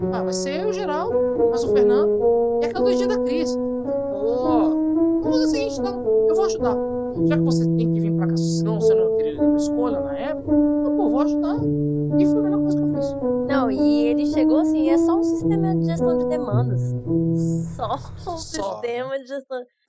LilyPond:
\new Staff \with { instrumentName = "tuba" } { \time 4/4 \tempo 4 = 109 fis2 b8 ais8 gis4 | ais4 b2 cis'4 | dis'4 e'8 dis'8 cis'8 b8 a4 | b4 e2. |
a4 d'4 cis'4 d'4~ | d'4 d4 d'4. cis'8 | b8 c'8 d'4 dis'4 e'4 | e4 b4 b,4 e4 | }